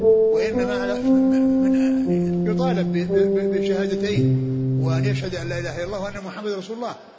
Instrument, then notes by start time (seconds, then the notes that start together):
tuba
0.00 A3
0.53 B3
1.03 C4
2.05 F3
3.08 G3
4.15 C3